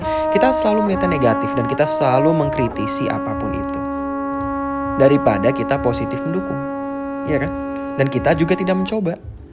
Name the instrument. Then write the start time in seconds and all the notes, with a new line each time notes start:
trombone
0.00 D#4
0.90 C#4
1.80 D#4
2.71 C#4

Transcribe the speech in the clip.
Kita selalu melihatnya negatif dan kita selalu mengkritisi apa pun itu. Daripada kita positif mendukung. Iya kan? Dan kita juga tidak mencoba.